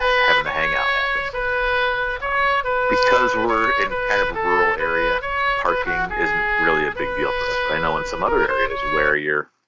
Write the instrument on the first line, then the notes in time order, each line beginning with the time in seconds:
oboe
0.00 B4
0.44 C#5
1.33 B4
2.20 C#5
2.63 B4
3.48 C#5
3.90 B4
4.34 A4
4.78 B4
5.21 C#5
5.66 B4
5.85 F#4
6.09 G#4
6.95 B4
8.26 A#4
8.47 C5
8.68 C#5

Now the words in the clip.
having the hangout happen. Um, because we're in kind of a rural area parking isn't really a big deal for us. But I know in some other areas where you're